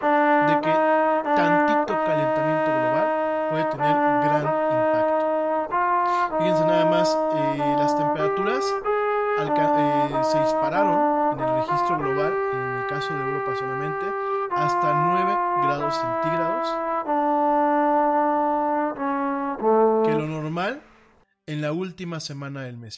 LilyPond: \new Staff \with { instrumentName = "trombone" } { \time 4/4 \tempo 4 = 95 d'4 dis'4 d'4 dis'4~ | dis'2 d'4 dis'4~ | dis'4 f'4 dis'2 | d'4 g'4 gis'4 d'4 |
dis'4 d'4 dis'8 f'8 g'4~ | g'2. f'4~ | f'4 e'2 d'4~ | d'2 cis'4 a4 | }